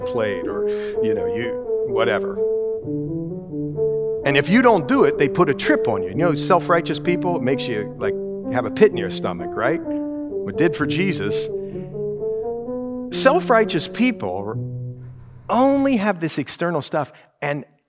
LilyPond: \new Staff \with { instrumentName = "tuba" } { \time 4/4 \tempo 4 = 128 b4 gis4 a8 ais8 b8 a8 | g4 a4 d8 e8 fis8 d8 | a4 d'8 cis'8 b8 a8 g4 | a4 d2 d'8 c'8 |
b4 g4 c'4 f4 | f'8 e'8 d'4 g8 a8 d4 | a8 g8 fis8 gis8 a8 ais8 b4 | f4 fis2 b,4 | }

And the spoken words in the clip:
plate, or, you know, you, whatever. And if you don't do it, they put a trip on you. You know, self righteous people, it makes you like have a pit in your stomach, right? What did for Jesus. Self righteous people only have this external stuff, and